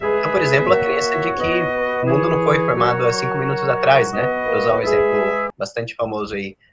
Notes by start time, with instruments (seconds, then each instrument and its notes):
0.00 tuba G#3, trombone G#4, horn B4, trumpet E5
0.67 tuba A#3, trombone F#4, horn C#5
1.37 tuba B3, trumpet D#5
1.74 horn B4
2.02 tuba E3, trombone G#4
2.09 trumpet C#5
2.74 tuba F#3, trombone F#4, horn A#4
4.12 tuba B3, horn B4, trumpet D#5
4.46 tuba A#3
4.82 tuba G#3, trombone G#4, trumpet E5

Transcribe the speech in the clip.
Então, por exemplo, a crença de que o mundo não foi formado há cinco minutos atrás, né? Para usar um exemplo bastante famoso aí